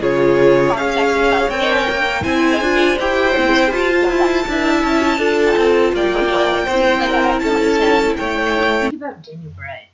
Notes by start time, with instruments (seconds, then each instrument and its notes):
0.00 cello C#3, viola F4, violin G#4 C#5
0.73 cello C#4, viola G#4, violin C#5 F5
1.49 cello C4, viola A#4, violin G5
1.89 cello A#3
2.22 cello C4, viola E4, violin C5 G#5
2.60 cello D4, viola F4
2.99 cello E4, viola G4, violin G5
3.33 cello C4, viola E4
3.71 cello F4, viola F4, violin A5
4.08 cello E4
4.47 cello D4, viola E4, violin E5
4.83 cello C#4
5.17 cello D4, viola F4, violin A4
5.56 cello C4
5.92 cello A#3, violin D5 G5
6.64 cello C4, violin C5
6.72 viola E4
7.04 violin A#4
7.39 cello C#4, violin A4 A5
8.16 cello A3, violin C#5 G5